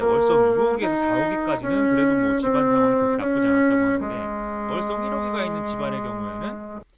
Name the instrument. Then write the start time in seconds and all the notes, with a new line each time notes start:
bassoon
0.00 A#3
0.81 D#4
1.62 C#4
2.42 C4
3.19 C#4
4.00 G#3